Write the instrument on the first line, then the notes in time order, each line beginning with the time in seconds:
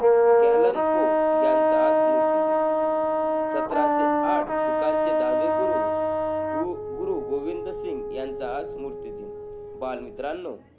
trombone
0.00 A#3
0.74 D#4
3.72 D4
4.46 D#4
6.66 G#4